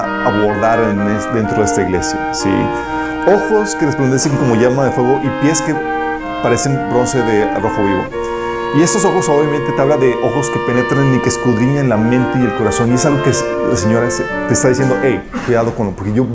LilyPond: <<
  \new Staff \with { instrumentName = "flute" } { \time 4/4 \tempo 4 = 126 dis''4 c''8 d''8 dis''4 f''4 | g''4 gis''4 g''2~ | g''4 gis''4 g''4 gis''4 | g''4 f''2 g''4 |
a''4 ais''2.~ | ais''1~ | ais''4 g''2 f''8 dis''8 | d''4 c''4 d''4 ais'4 | }
  \new Staff \with { instrumentName = "oboe" } { \time 4/4 ais'4 gis'4 g'4 ais'4~ | ais'1~ | ais'2. c''4 | g'4 c''4 ais'2 |
c''4 cis''2.~ | cis''4 d''2.~ | d''4 ais'4 dis''8 d''8 c''4~ | c''8 ais'8 a'2 g'4 | }
  \new Staff \with { instrumentName = "clarinet" } { \time 4/4 dis'2. d'4 | dis'4 f'4 dis'2~ | dis'4 f'4 dis'2~ | dis'2 d'4 dis'4~ |
dis'4 f'2.~ | f'1~ | f'4 dis'8 f'8 g'4 f'4~ | f'2 d'2 | }
  \new Staff \with { instrumentName = "bassoon" } { \time 4/4 g4 gis8 ais8 c'4 ais4 | dis'4 d'4 dis'4 dis4 | dis'4 d'4 dis'4 c'4 | ais4 gis4 ais4 dis'8 d'8 |
c'4 ais2.~ | ais1~ | ais4 dis'8 d'8 c'8 ais8 a4 | ais4 f4 fis4 g4 | }
>>